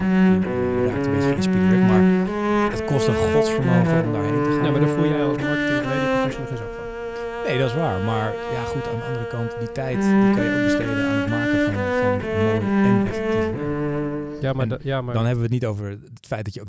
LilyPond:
\new Staff \with { instrumentName = "cello" } { \time 4/4 \tempo 4 = 133 fis4 b,4 cis4 fis4~ | fis4 gis4 a2 | f8 e8 d2. | d'4 c'4 ais2~ |
ais1~ | ais2 g4 d'4 | cis'4 d'4 b4 a4 | g4 a4 d2 | }